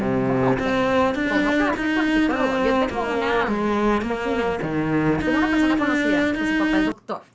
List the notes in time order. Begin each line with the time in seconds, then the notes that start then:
0.00 C3
0.59 C4
1.14 D4
1.76 D#4
2.31 C4
2.89 A#3
3.47 G#3
4.01 A#3
4.62 D#3
5.21 D#4
5.78 D4
6.34 D#4